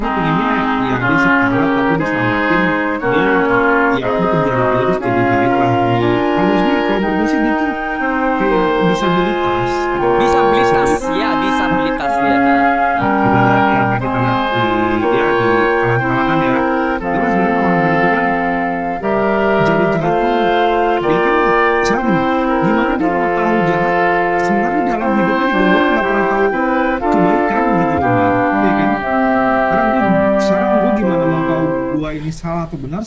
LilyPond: <<
  \new Staff \with { instrumentName = "flute" } { \time 4/4 \tempo 4 = 60 gis'4. ais'8 c''4 cis''4 | dis''4 f''4 gis''4 g''4~ | g''4 gis''4 g''4 gis''4 | f''4 g''4 gis''4 g''4~ |
g''4 f''2 e''4 | f''4 g''2 f''4~ | f''4 g''2 f''4~ | f''4 e''4 d''4 c''4 | }
  \new Staff \with { instrumentName = "oboe" } { \time 4/4 dis'4 f'8 g'8 gis'4 fis'8 f'8 | dis'4 gis'8 ais'2~ ais'8 | c''2 cis''4 c''4 | gis'4 ais'4 c''4 cis''4 |
c''8 ais'8 a'2 ais'4 | c''4 d''4 c''8 ais'8 a'4~ | a'4 c''4. b'8 a'4 | g'1 | }
  \new Staff \with { instrumentName = "clarinet" } { \time 4/4 c'4 cis'4 dis'4 cis'4 | gis'8 fis'8 f'2 dis'4~ | dis'4 f'2 dis'4 | cis'2 c'8 f'4. |
e'4 c'2 g'4 | f'2 e'4 f'4~ | f'4 e'8 f'8 g'8 e'8 f'8 e'8 | d'4 c'4. b8 e'4 | }
  \new Staff \with { instrumentName = "bassoon" } { \time 4/4 gis4 cis4 gis4 ais4 | c'4 cis'4 d'4 dis'4 | c'8 ais8 gis4 ais4 c'4 | cis'4 g4 gis4 ais4 |
c'4 f2 g4 | a4 ais4 c'4 f4~ | f4 c'8 d'8 e'8 c'8 d'8 c'8 | b8 g8 c'4 g4 c4 | }
>>